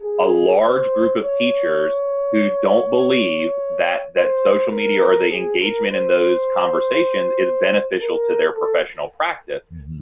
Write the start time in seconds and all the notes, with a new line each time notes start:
0.00 G#4
0.63 C5
1.20 C#5
4.14 C5
4.71 A#4
5.30 G#4
5.61 A#4
5.89 C5
7.99 A#4
8.54 A4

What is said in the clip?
a large group of teachers who don't believe that that social media or the engagement in those conversations is beneficial to their professional practice. Mm-hmm.